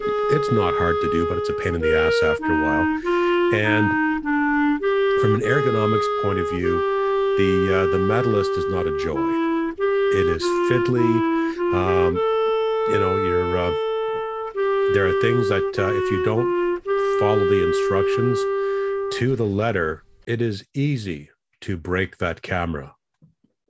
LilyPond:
\new Staff \with { instrumentName = "clarinet" } { \time 4/4 \tempo 4 = 100 gis'2. ais'4 | dis'4 f'4 dis'4 d'4 | g'4 gis'2 g'4~ | g'2.~ g'16 e'8.~ |
e'16 g'4 f'4 e'4 f'8 g'16~ | g'16 a'2.~ a'8.~ | a'16 g'2 fis'4 f'8. | g'1 | }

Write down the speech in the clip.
it's not hard to do, but it's a pain in the ass after a while. And from an ergonomics point of view, the uh, the medalist is not a joy. It is fiddly. Um, you know, you're uh, there are things that uh, if you don't follow the instructions to the letter, it is easy to break that camera.